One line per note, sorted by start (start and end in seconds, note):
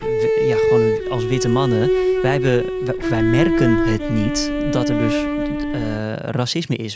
0.01 1.00 A4
1.00 3.00 F#4
3.01 3.98 E4
3.98 5.98 D4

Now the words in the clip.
ja, gewoon een, als witte mannen, wij, hebben, wij, of wij merken het niet dat er dus uh, racisme is.